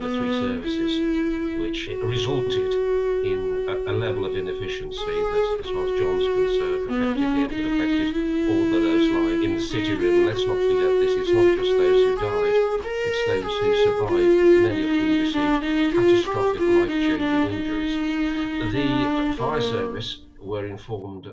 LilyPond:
\new Staff \with { instrumentName = "viola" } { \time 4/4 \tempo 4 = 96 b4 e'2 fis'4~ | fis'1 | gis'4 fis'2 b8 cis'8 | dis'4 e'2~ e'8 dis'8 |
f'8 fis'4. f'8 fis'4 gis'8~ | gis'8 ais'4 gis'4 f'4 dis'8~ | dis'8 d'8 dis'8 f'8 g'8 f'8 dis'8 d'8 | dis'2 d'4 ais4 | }